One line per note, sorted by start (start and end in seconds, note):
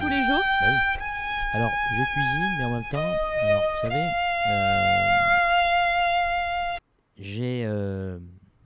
0.00 0.97 G5
0.99 2.93 G#5
2.94 3.89 D#5
3.89 6.79 F5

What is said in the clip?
Tous les jours? Bah oui. Alors je cuisine, mais en même temps, alors vous savez j'ai euh,